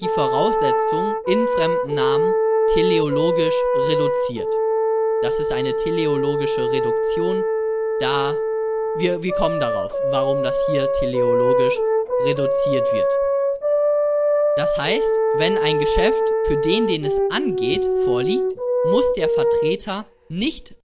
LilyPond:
\new Staff \with { instrumentName = "horn" } { \time 4/4 \tempo 4 = 97 a'2 b'4 a'4~ | a'4 b'2 a'4~ | a'1~ | a'2. d''4 |
cis''2 b'4 a'8 b'8 | cis''2 d''2 | a'2.~ a'8 g'8 | fis'2 b'4 ais'4 | }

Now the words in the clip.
die Voraussetzung in fremden Namen teleologisch reduziert. Das ist eine teleologische Reduktion, da wir, wir kommen darauf, warum das hier teleologisch reduziert wird. Das heißt, wenn ein Geschäft für den, den es angeht, vorliegt, muss der Vertreter nicht